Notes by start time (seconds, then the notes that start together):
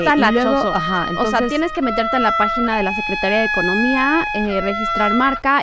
0.00 D#5
1.81 E5
2.70 G#5
4.49 E5